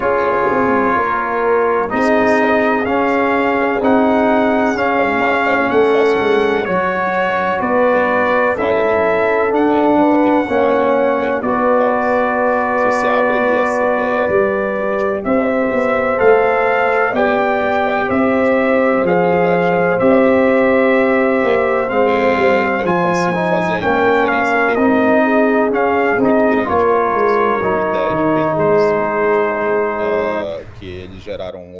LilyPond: <<
  \new Staff \with { instrumentName = "trumpet" } { \time 4/4 \tempo 4 = 63 cis''2 dis''4 f''4 | fis''4 f''4 fis''4 cis''4 | d''4 e''4 fis''2 | d''1 |
e''4 f''4 g''4 e''4 | f''4 e''2 f''4 | gis''4 g''8 f''8 dis''4 f''8 dis''8 | cis''2 c''2 | }
  \new Staff \with { instrumentName = "horn" } { \time 4/4 gis'4 ais'4 gis'2~ | gis'2 a'4 cis''4 | b'4 a'4. b'8 cis''4 | b'1 |
c''2 d''4 c''4~ | c''1~ | c''4 ais'4. gis'4. | ais'2 gis'2 | }
  \new Staff \with { instrumentName = "trombone" } { \time 4/4 f'2 dis'4 cis'4 | dis'4 cis'2 fis'4~ | fis'4 e'4 d'4 cis'4 | fis'2. g'4~ |
g'4 a'4 g'2 | gis'4 g'2 c'4 | f'8 dis'8 cis'4 dis'4 cis'8 dis'8 | f'4 dis'2. | }
  \new Staff \with { instrumentName = "tuba" } { \time 4/4 cis'8 c'8 ais4 c'4 cis'4 | c'4 cis'4 a8 gis8 fis4 | b4 cis'4 d'4 ais4 | b2. g4 |
c'8 b8 a4 b4 c'4 | f4 c'4. ais8 gis8 g8 | f4 ais4 c'4 cis'8 c'8 | ais8 gis8 fis8 dis8 gis2 | }
>>